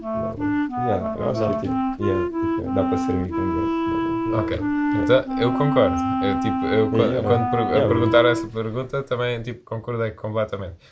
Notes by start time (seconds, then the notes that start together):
0.00 A3
0.36 D4
0.68 B3
0.98 A3
1.14 G#3
1.32 A3
1.62 C4
1.99 F4
2.30 E4
2.61 C4
3.29 E4
4.56 D4
5.24 C4
7.20 B3
7.82 E4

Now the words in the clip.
não. Yeah, eu acho Não. que é tipo, yeah, tipo, é, dá para ser amigo de mulher, na boa. não Ok. bro. Então, eu concordo. Eu, tipo, eu, quando, Yeah. quando per- Yeah, a perguntar essa pergunta também tipo, concordei completamente.